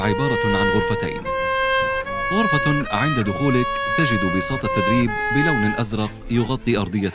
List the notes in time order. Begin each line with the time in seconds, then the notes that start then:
0.00 A#4
1.24 C5
2.04 C#5
2.84 D#5
3.25 C#5
4.63 C5
5.06 G#4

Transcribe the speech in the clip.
عبارة عن غرفتين. غرفة عند دخولك تجد بساط التدريب بلون أزرق يغطي أرضية